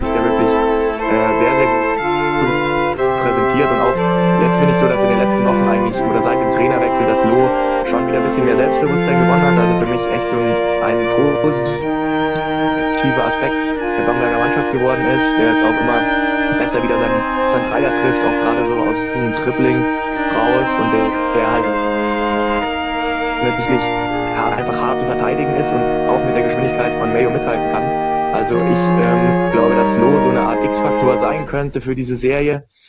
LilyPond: <<
  \new Staff \with { instrumentName = "violin" } { \time 4/4 \tempo 4 = 61 a'4 c''4 f''4 e''4 | d''2 c''2~ | c''4 f''8. dis''16 d''2 | g''2 gis''4 g''4~ |
g''4 gis''2 g''4~ | g''2 f''2~ | f''4 dis''2.~ | dis''4 cis''2 c''4 | }
  \new Staff \with { instrumentName = "flute" } { \time 4/4 e'4 a'4. b'8 c''4~ | c''4 b'4 g'2 | f'8 g'8 a'4 ais'2~ | ais'1~ |
ais'4 c''4 ais'2~ | ais'4 c''2 ais'4~ | ais'8 gis'8 fis'2. | g'4 gis'4 ais'4 gis'4 | }
  \new Staff \with { instrumentName = "saxophone" } { \time 4/4 c'4 e'4 f'4 g'4 | a'4 g'8 f'8 e'4. d'8 | c'4 f'2. | dis'2 f'4 dis'4~ |
dis'2 f'4 dis'4~ | dis'1 | d'4 ais2.~ | ais4 f'4 dis'2 | }
  \new Staff \with { instrumentName = "cello" } { \time 4/4 a2 d4 c4 | f4 g4 c4 c'8 ais8 | a4 f4 ais4 ais,4 | dis4 dis'4 d'4 dis'4 |
d'4 c'4 d'4 dis'4~ | dis'8 d'8 c'8 ais8 gis4 ais4 | ais,4 dis2.~ | dis4 f4 g4 gis4 | }
>>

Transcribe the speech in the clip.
sich da wirklich äh, sehr, sehr gut präsentiert und auch jetzt finde ich so, dass in den letzten Wochen eigentlich oder seit dem Trainerwechsel das Loh schon wieder ein bisschen mehr Selbstbewusstsein gewonnen hat. Also für mich echt so ein, ein positiver Aspekt der Bamberger Mannschaft geworden ist, der jetzt auch immer besser wieder sein, sein Dreier trifft, auch gerade so aus dem Tripling raus und der, der halt ja, einfach hart zu verteidigen ist und auch mit der Geschwindigkeit von Mayo mithalten kann. Also ich ähm, glaube, dass Lo so eine Art X-Faktor sein könnte für diese Serie,